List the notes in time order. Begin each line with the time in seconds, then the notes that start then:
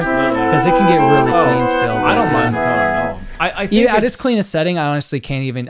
0.00 C4 E4 G4 E5
0.34 A4 F#5
0.62 B3 B4 G5
0.95 A3 C5
1.24 B3 A4 F#5
1.59 C5
1.88 B2 D#4 B4
2.20 A4
2.49 E3 B3 G#4 E5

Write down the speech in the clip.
absolutely. Because it can get really Oh, clean still. But I don't yeah. mind the color at all. I, I think Yeah, at it's, cleanest setting, I honestly can't even.